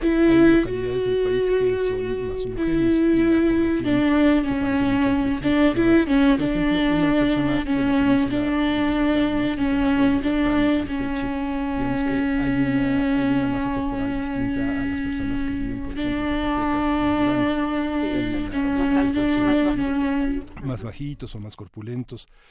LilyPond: \new Staff \with { instrumentName = "viola" } { \time 4/4 \tempo 4 = 94 e'4 fis'2. | e'2 d'4 cis'4~ | cis'8 d'8 e'8 cis'8 d'2 | cis'4 d'2 cis'4 |
d'4 cis'2.~ | cis'1~ | cis'4 d'2.~ | d'4 cis'4 d'4 cis'4 | }